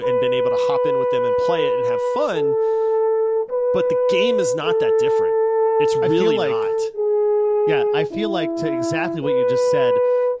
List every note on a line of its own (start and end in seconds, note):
0.00 2.31 B4
2.33 3.48 A4
3.48 4.63 B4
4.63 6.93 A4
6.93 8.09 G#4
8.10 9.22 E4
9.22 10.37 B4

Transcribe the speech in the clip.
and been able to hop in with them and play it and have fun but the game is not that different. It's really like, not. Yeah i feel like to exactly what you just said